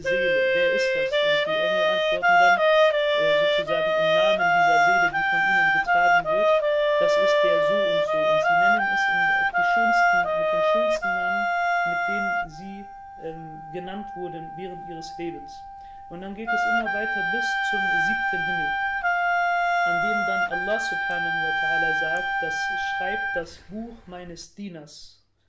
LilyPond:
\new Staff \with { instrumentName = "clarinet" } { \time 4/4 \tempo 4 = 82 c''4. d''8 dis''4 f''8 dis''8 | d''4 dis''4 f''4 g''4 | f''8 dis''8 d''2 dis''8 f''8 | g''4 f''4 dis''4 f''4~ |
f''4 g''2.~ | g''2~ g''8 f''8 g''4~ | g''2 f''2 | g''1 | }